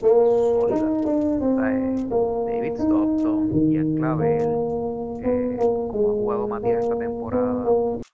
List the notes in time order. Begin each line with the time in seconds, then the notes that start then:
0.02 A#3
0.70 D#4
1.05 D4
1.40 C4
2.11 A#3
2.78 D#4
3.52 D#3
4.19 A#3
5.23 B3
5.58 A#3
5.92 G#3
6.62 A#3
7.31 B3
7.64 A#3